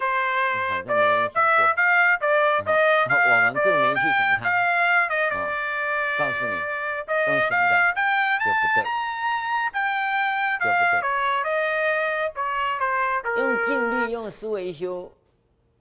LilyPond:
\new Staff \with { instrumentName = "trumpet" } { \time 4/4 \tempo 4 = 136 c''2 d''4 e''4 | f''4 d''4 dis''4 f''4 | d''4 g''4 f''4. dis''8 | d''1 |
dis''4 f''4 g''4 a''4 | ais''2 g''2 | f''4 cis''4 dis''2 | cis''4 c''4 ais'2 | }